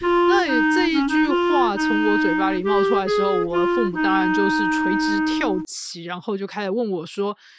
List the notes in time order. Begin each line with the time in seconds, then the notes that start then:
0.01 F4
0.45 D#4
0.91 C#4
1.08 D#4
1.27 F4
1.73 D#4
2.62 G4
3.02 G#4
3.50 F4
3.91 D#4